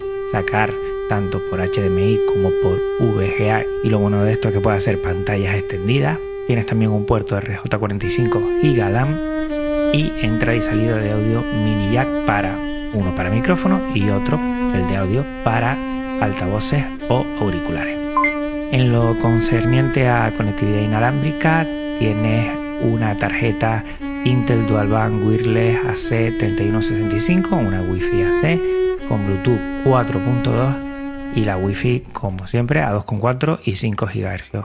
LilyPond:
\new Staff \with { instrumentName = "viola" } { \time 4/4 \tempo 4 = 60 g'1~ | g'1 | f'4 dis'8 d'8 dis'4 d'4~ | d'4 c'4 b4 c'4~ |
c'4 d'2 e'4 | d'1 | cis'4 fis'4 e'2 | f'8 fis'8 cis'2. | }